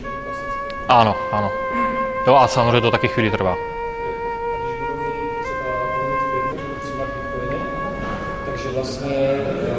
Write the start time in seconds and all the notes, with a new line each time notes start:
0.02 C#5
1.11 C5
3.27 A#4
5.43 C5
6.56 C#5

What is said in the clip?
klasicky. Ano, ano. Jo a samozřejmě to taky chvíli trvá. A když budu mít třeba budu mít firmu, budu přijímat bitcoiny, takže vlastně